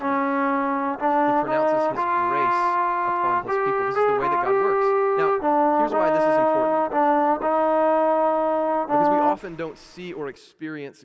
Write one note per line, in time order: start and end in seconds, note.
0.00 0.98 C#4
0.99 1.46 D4
1.46 1.95 D#4
1.96 3.44 F4
3.48 3.95 G4
3.95 4.20 G#4
4.21 4.45 F4
4.45 5.41 G4
5.41 5.90 D4
5.92 6.90 D#4
6.91 7.40 D4
7.42 8.88 D#4
8.88 9.37 D4